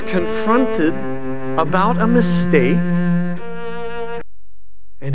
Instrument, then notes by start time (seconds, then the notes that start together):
cello
0.00 A3
0.81 C3
1.68 F3
3.37 A#3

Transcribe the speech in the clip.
confronted about a mistake and